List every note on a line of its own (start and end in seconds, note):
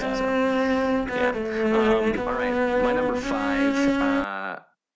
0.00 1.07 C4
1.09 1.33 B3
1.33 2.14 A3
2.16 3.22 B3
3.22 4.24 C#4